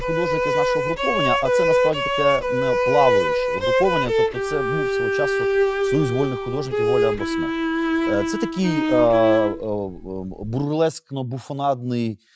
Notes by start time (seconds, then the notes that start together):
0.00 B4
0.96 C#5
1.44 B4
1.93 C#5
2.41 B4
3.60 C5
3.84 B4
4.06 A4
4.33 G4
6.69 G#4
7.18 E4
8.61 D#4
9.12 E4